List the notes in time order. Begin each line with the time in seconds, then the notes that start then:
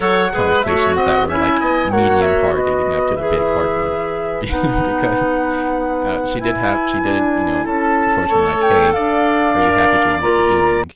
0.00 F#3 A4 C#5 F#5
0.32 G#3 G#4 B4
0.61 A3 F#4 C#5 E5
0.94 C4 D#5 F#5
1.27 C#4 E4 E5 G#5
1.59 B3 D#5
1.90 A#3 F#4 C#5 F#5
2.20 E5
2.53 B3 B4 D#5
3.16 E3 G#4 E5
4.48 B3 D#4 F#5
6.38 E4 G#5
7.03 D4
7.64 C#4 A4 A5
8.28 A3 A4 C#5
8.62 G5
8.92 D4 D5 F5
9.56 A#4
10.20 A#3 F4 A#5